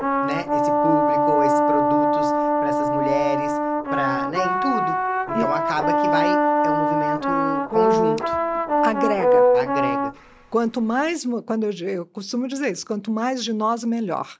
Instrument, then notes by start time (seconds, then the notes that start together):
trombone
0.00 C#4
0.46 D4
3.84 C#4
4.34 F#4
5.28 E4
5.82 D4
7.20 C#4
7.71 A3
8.21 E4
8.68 D4
8.92 C#4
9.20 B3
9.64 C#4